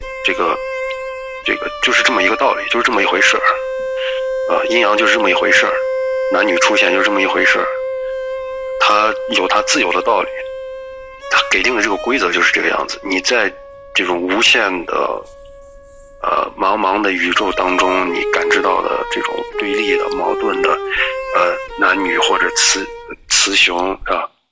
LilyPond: \new Staff \with { instrumentName = "violin" } { \time 4/4 \tempo 4 = 83 c''2 d''2 | c''1~ | c''1~ | c''2.~ c''8 cis''8 |
dis''4 cis''2.~ | cis''1 | dis''4 gis'4 ais'4 gis'4 | g'4 c''4 ais'2 | }